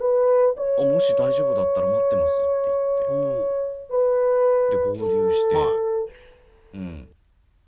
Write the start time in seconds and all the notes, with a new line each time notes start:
0.00 B4
0.57 C#5
3.89 B4
4.98 A4